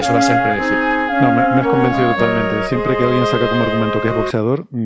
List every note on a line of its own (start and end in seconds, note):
0.00 0.54 C#4
0.00 0.55 C#4
0.00 1.62 G#4
0.00 0.54 F5
0.55 1.10 C4
0.55 1.09 D#4
0.55 1.08 G#5
1.08 2.16 C#4
1.08 1.35 C#4
1.08 1.62 F5
1.35 1.62 C4
1.62 1.89 A#3
1.62 2.70 C#5
1.62 1.90 F#5
1.90 2.16 G#3
1.90 2.16 F5
2.16 2.70 F#3
2.16 2.70 A#4
2.16 4.31 D#5
2.70 4.31 G#3
2.70 4.05 G#4
2.70 4.31 C5
4.06 4.31 F#4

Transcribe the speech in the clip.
eso va a ser predecir. No, me, me, has convencido totalmente. Siempre que alguien saca como argumento que es boxeador,